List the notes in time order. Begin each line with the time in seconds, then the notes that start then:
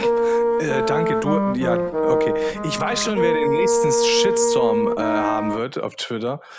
0.00 A#3
0.67 A3
1.23 G3
1.60 F3
1.91 D#3
2.53 G#3
3.14 A#3
4.97 D#4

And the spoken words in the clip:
Äh, danke, du, ja, okay. Ich weiß schon, wer den nächsten Shitstorm äh, haben wird auf Twitter.